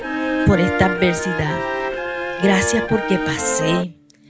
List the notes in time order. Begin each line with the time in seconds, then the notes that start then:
0.00 C4 D#4 C5 G#5
0.49 D4 F4 A#4 F5
0.97 D#4 G5
1.18 F4 G#5
1.43 E4 G4 C5 A#5
1.93 F4 G#5
2.40 A#3 D5
2.86 D#4 A#4 G5
3.35 A3 C4 C5 F5
3.60 D#5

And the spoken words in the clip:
por esta adversidad. Gracias porque pasé.